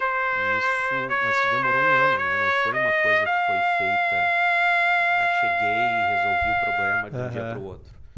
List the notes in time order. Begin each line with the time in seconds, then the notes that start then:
0.00 C5
1.09 C#5
1.63 C5
2.17 C#5
2.73 D#5
3.25 F5